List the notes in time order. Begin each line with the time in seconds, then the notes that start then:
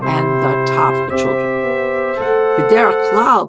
0.00 C3 E4 G4 C5
1.09 C4 G4 C5 E5
1.63 B3
2.16 A3 A4 F#5